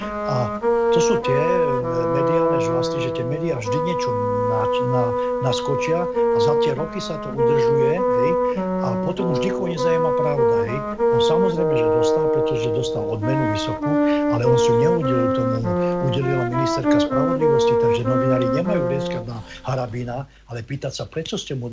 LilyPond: \new Staff \with { instrumentName = "bassoon" } { \time 4/4 \tempo 4 = 100 gis4 ais4 b4 e4~ | e2 b2~ | b2~ b16 ais4 gis8.~ | gis16 ais4 b4 fis4 b,8.~ |
b,16 b4 ais8 gis8 ais4 dis8.~ | dis2 dis'4 d'4 | ais4 c'4 f4 f'8 e'8 | d'8 c'8 ais4 c'4 f4 | }